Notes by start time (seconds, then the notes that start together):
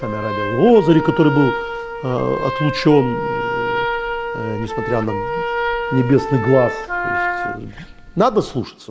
0.00 C5
0.72 A#4
2.16 C5
2.88 A#4
4.67 A4
5.07 A#4
6.16 A4
6.87 F4